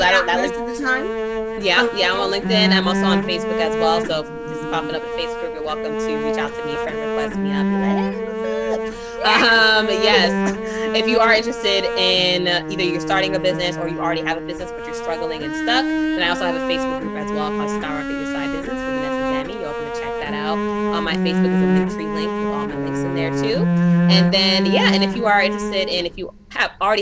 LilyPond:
\new Staff \with { instrumentName = "cello" } { \time 4/4 \tempo 4 = 74 ais4 a4 ais4 fis8 g8 | a4 ais2 a4 | ais8 a8 g4 a4 ais4 | a8 g8 a4 ais4 dis4~ |
dis2 ais4 dis'4 | c'4 gis4 cis'4 c'4 | ais4 gis4 fis4 gis4 | cis4 f4 g4 gis4 | }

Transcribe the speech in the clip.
that, that most of the time. Yeah, yeah, I'm on LinkedIn. I'm also on Facebook as well. So if this is popping up in the Facebook group, you're welcome to reach out to me, friend request me. I'll be like, hey, what's up? Yeah. Um, yes. if you are interested in either you're starting a business or you already have a business but you're struggling and stuck, then I also have a Facebook group as well called Skyrocket Your Side Business with Vanessa Zammy. You're welcome to check that out. Um, my Facebook is a Linktree link with all my links in there too. And then yeah, and if you are interested in if you have already